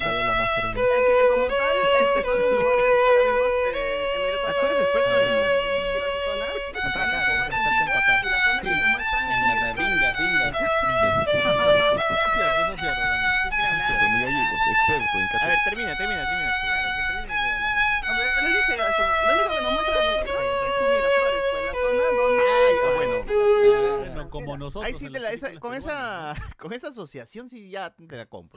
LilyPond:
\new Staff \with { instrumentName = "violin" } { \time 4/4 \tempo 4 = 80 e''4 b'4 cis''4 b'4~ | b'4 cis''2.~ | cis''4 fis''4 a''8 g''8 fis''8 g''8 | a''4 g''8 fis''8 e''4 d''4 |
e''4 fis''4 gis''4 a''4 | gis''4 fis''2 gis''4 | fis''4 e''4 dis''4 cis''4~ | cis''4 b'2 gis'4 | }